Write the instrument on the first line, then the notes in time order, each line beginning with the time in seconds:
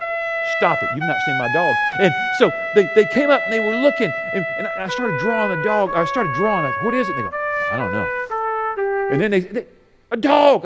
trumpet
0.00 E5
1.00 F#5
1.43 G#5
1.92 F#5
2.41 E5
4.87 B4
5.86 C#5
7.31 D5
7.79 B4
8.29 A4
8.76 G4